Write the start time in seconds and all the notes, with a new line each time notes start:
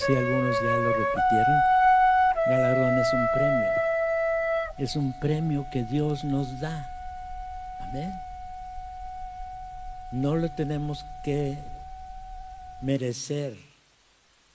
0.00 C#5
1.16 F#5
2.34 E5
4.68 F#5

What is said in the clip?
sí, algunos ya lo repitieron. Galardón es un premio es un premio que Dios nos da. Amén. No lo tenemos que merecer.